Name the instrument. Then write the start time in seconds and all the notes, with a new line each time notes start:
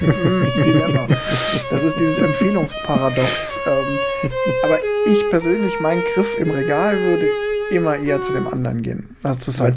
violin
0.00 C#5
1.09 D#5
1.61 C#5
2.71 D#5
3.48 C#5
4.31 C5
4.81 G#4
5.40 A#4
6.43 G#4
8.06 F#4